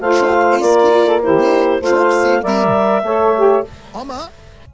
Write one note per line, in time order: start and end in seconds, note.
0.00 0.61 A3
0.00 1.21 F4
0.00 0.61 C5
0.00 0.60 F5
0.60 1.81 A#3
0.60 1.05 A#4
0.60 1.20 D5
1.05 1.20 A4
1.21 1.80 E4
1.21 1.80 G4
1.21 1.82 C5
1.80 2.41 A3
1.80 2.41 F4
1.80 2.41 C5
1.80 2.43 F5
2.41 3.02 G3
2.41 3.02 A#4
2.41 3.02 D5
2.41 3.64 E5
3.02 3.63 A3
3.02 3.35 A4
3.02 3.64 C#5
3.35 3.66 G4